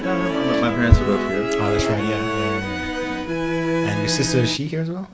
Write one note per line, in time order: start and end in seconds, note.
0.00 0.66 A3
0.00 0.65 C#4
0.00 0.98 E4
0.00 0.32 C#5
0.32 0.65 D5
0.66 1.31 G#3
0.66 1.32 B3
0.66 1.96 E5
0.99 1.31 F#4
1.31 1.97 C#4
1.31 2.62 E4
1.31 1.96 G#4
1.96 2.62 A3
1.96 2.61 C#5
1.96 3.26 F#5
2.61 3.26 B3
2.61 3.26 D#4
2.61 4.57 B4
3.26 4.57 E3
3.26 3.91 E4
3.26 4.57 G#5
3.92 4.57 D#4